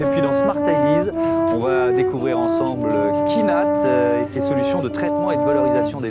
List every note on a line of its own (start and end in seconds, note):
0.00 0.53 C#4
0.53 1.07 D4
1.07 1.59 E4
1.59 2.13 F#4
2.17 2.71 E4
2.71 4.30 D4
4.30 4.85 C#4
4.88 5.94 D4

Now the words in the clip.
Et puis dans Smart Ideas, on va découvrir ensemble Kinat euh, et ses solutions de traitement et de valorisation des